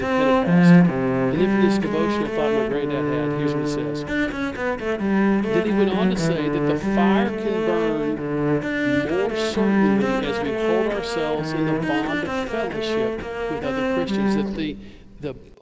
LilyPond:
\new Staff \with { instrumentName = "cello" } { \time 4/4 \tempo 4 = 132 c'4 f4 c4 g4 | gis4 a4 d2~ | d4 d'8 cis'8 b8 a8 g4 | a8 g8 fis8 e8 d4 g4 |
a2 d4 d'4 | ais8 a8 g4 c'8 ais8 a4 | ais4 dis4 dis'8 d'8 c'8 ais8 | a4 ais4 c'4 g4 | }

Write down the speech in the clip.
at Pentecost. And then from this devotional thought my granddad had, here's what it says. Then he went on to say that the fire can burn more certainly as we hold ourselves in the bond of fellowship with other Christians. That the, the